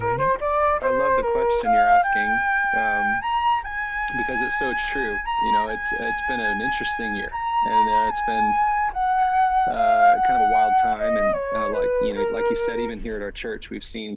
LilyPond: \new Staff \with { instrumentName = "flute" } { \time 4/4 \tempo 4 = 148 ais'8 c''8 d''4 c''4 ais'4 | f''4 g''2. | ais''4 gis''2.~ | gis''4 ais''4 gis''2~ |
gis''2 ais''2 | gis''2 fis''2 | f''4 fis''2 dis''4 | cis''4 b'4 ais'2 | }